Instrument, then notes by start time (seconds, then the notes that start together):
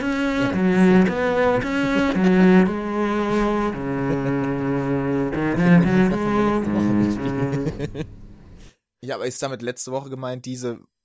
cello
0.00 C#4
0.53 F#3
1.08 B3
1.62 C#4
2.15 F#3
2.66 G#3
3.73 C#3
5.34 D#3
5.56 F3
5.84 F#3
6.10 G#3
6.64 G#2
7.16 C#3